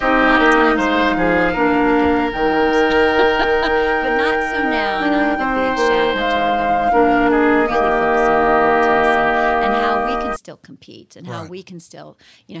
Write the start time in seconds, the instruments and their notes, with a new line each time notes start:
0.00 bassoon C4, clarinet D#4, oboe G4, flute D#5
0.38 bassoon A#3
0.76 bassoon G#3, oboe C5, flute F5
1.16 bassoon F3, oboe G#4
1.52 bassoon A#3, clarinet D4, oboe A#4
2.31 bassoon D#3, clarinet D#4, flute G5
4.62 bassoon D#4
5.00 bassoon D4
5.38 bassoon C4, oboe C5
5.76 bassoon A#3
6.14 bassoon G#3, flute F5
6.92 bassoon A#3, clarinet D4, oboe A#4
7.30 oboe G#4, flute D#5
7.66 bassoon D#3, clarinet A#3, oboe G4